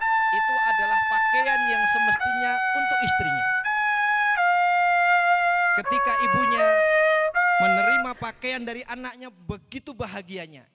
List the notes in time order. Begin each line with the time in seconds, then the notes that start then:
0.00 A5
1.45 G#5
2.19 F#5
3.64 G#5
4.36 F5
5.84 C#5
6.57 D#5
7.34 F5